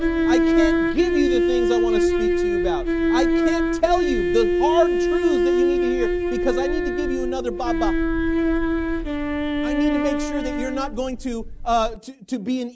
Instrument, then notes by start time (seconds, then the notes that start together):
viola
0.00 E4
0.97 F4
2.85 E4
3.84 F4
7.64 E4
9.03 D4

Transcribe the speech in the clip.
I can't give you the things I want to speak to you about. I can't tell you the hard truths that you need to hear because I need to give you another baba. I need to make sure that you're not going to, uh, to, to be an